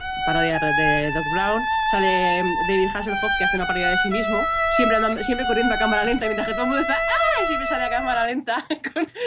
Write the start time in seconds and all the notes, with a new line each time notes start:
0.00 F#5
0.53 G#5
1.03 A5
3.07 G5
3.61 F#5
4.11 E5
5.17 F#5
6.22 E5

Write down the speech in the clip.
parodia de Doc Brown. Sale mm, David Hasselhoff, que hace una parodia de sí mismo, siempre andando, siempre corriendo a cámara lenta, mientras que todo el mundo está ¡ah! Siempre sale a cámara lenta con,